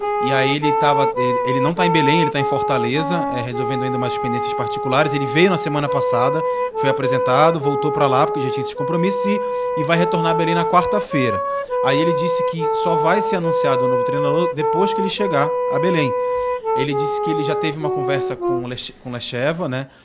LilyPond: \new Staff \with { instrumentName = "saxophone" } { \time 4/4 \tempo 4 = 103 gis'4 a'4 b'4 a'4 | gis'4 cis'4 gis'2~ | gis'2 b'4. a'8 | b'4 gis'2 b'4~ |
b'4 a'4. b'8 cis''4 | b'4. a'4. b'4~ | b'4 a'4 b'2~ | b'8 a'8 gis'4. fis'4 f'8 | }